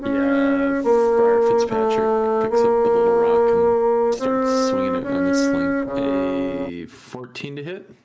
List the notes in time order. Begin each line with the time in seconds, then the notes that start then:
0.00 C#4
0.83 A#3
1.69 A3
2.49 A#3
4.19 C4
5.02 C#4
5.85 C#3